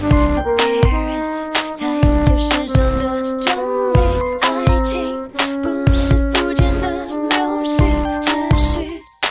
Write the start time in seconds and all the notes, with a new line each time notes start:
0.00 D4
0.43 A#3
0.91 D#4
1.78 D4
2.66 C4
3.54 B3
4.40 C4
5.33 C#4
7.08 D4